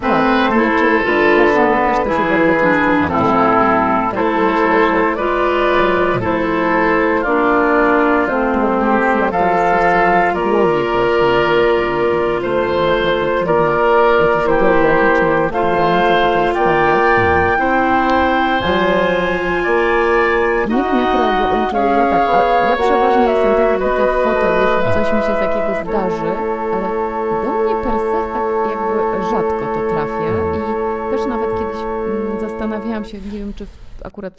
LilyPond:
<<
  \new Staff \with { instrumentName = "flute" } { \time 4/4 \tempo 4 = 58 c''4 b'2 a'4 | c''4 d''4 c''4 d''4 | c''4 f''4 d''2 | c''4 d''4 c''4 f''4 |
g''2 gis''2 | fis''4 f''4 fis''8 e''8 dis''4 | e''4 cis''2.~ | cis''1 | }
  \new Staff \with { instrumentName = "oboe" } { \time 4/4 b'8 a'4. gis'4 e'4 | a'4 b'4 a'4 f'4~ | f'8 g'8 a'4 ais'2 | c''4 ais'4 g'4 c''4 |
d''4 c''2 d''4 | dis''4 cis''2 b'4~ | b'4 a'2.~ | a'1 | }
  \new Staff \with { instrumentName = "clarinet" } { \time 4/4 c'8 e'8 f'8 b8 e'8 d'8 c'4 | e'4 f'4 e'4 d'4 | c'4 f'2.~ | f'2 e'4 f'4~ |
f'4 e'4 f'2 | fis'4 gis'4 fis'2 | e'1~ | e'1 | }
  \new Staff \with { instrumentName = "bassoon" } { \time 4/4 a4 d4 e4 a,4 | a4 gis4 a4 ais4 | a4 f4 ais2 | a4 ais2 a4 |
ais4 c'4 f4 ais4 | dis'4 cis'8 b8 ais4 b8 a8 | gis4 a2.~ | a1 | }
>>